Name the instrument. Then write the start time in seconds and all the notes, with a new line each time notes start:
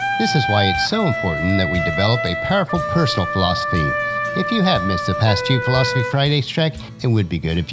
trumpet
0.00 G5
0.92 E5
2.68 D5
5.26 B4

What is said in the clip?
This is why it's so important that we develop a powerful personal philosophy. If you have missed the past two Philosophy Fridays trek, it would be good if